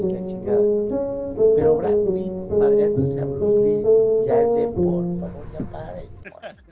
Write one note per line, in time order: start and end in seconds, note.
0.00 0.45 F#3
0.45 0.90 G#3
0.90 1.35 C#4
1.37 1.60 A3
1.60 1.82 A#3
1.82 2.04 G#3
2.04 2.50 F#3
2.50 2.95 G#3
2.96 3.40 C#3
3.40 3.83 G#3
3.83 4.28 A3
4.29 4.74 A#3
4.76 5.21 F3